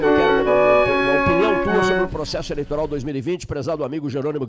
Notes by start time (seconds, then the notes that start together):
0.00 D4 F#4 A4 F#5
0.24 C#4
0.44 B3 D5 G#5
0.85 C#4 C#5
1.26 F4
1.66 F#3 F#4 F#5